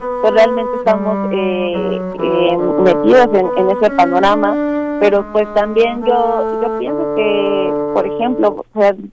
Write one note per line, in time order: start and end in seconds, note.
0.00 0.84 B3
0.84 1.69 G3
1.72 2.15 F#3
2.16 2.56 E3
2.56 3.41 D3
3.41 3.84 B3
3.85 4.28 C#4
4.29 5.14 D4
5.14 6.00 G#3
6.00 6.83 A3
6.83 8.54 D3